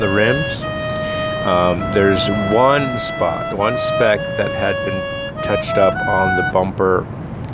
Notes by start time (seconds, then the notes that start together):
0.00 C#5
0.60 D#5
1.78 E5
3.58 D#5
4.14 C#5
5.34 D#5
5.66 E5
5.94 F#5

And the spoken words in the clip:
the rims. Um, there's one spot, one speck that had been touched up on the bumper